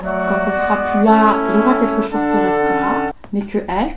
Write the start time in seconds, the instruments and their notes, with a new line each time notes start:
0.00 bassoon F#3, clarinet A3, oboe F#4, flute D5
0.54 bassoon G#3, clarinet B3
1.04 bassoon A3, clarinet C#4, oboe E4, flute C#5
2.09 bassoon D3, clarinet D4, oboe A4, flute F#5
2.60 clarinet C#4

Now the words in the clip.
Quand elle sera plus là, il y aura quelque chose qui restera mais que elle,